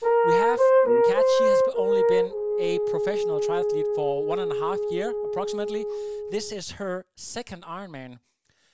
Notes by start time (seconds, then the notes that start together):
0.02 A#4
0.57 C5
0.86 A#4
1.14 C5
1.74 A#4
2.30 G#4